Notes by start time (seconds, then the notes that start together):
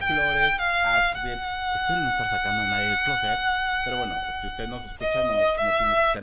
0.00 G5
0.58 F5
1.14 F#5
5.00 D#5
5.57 E5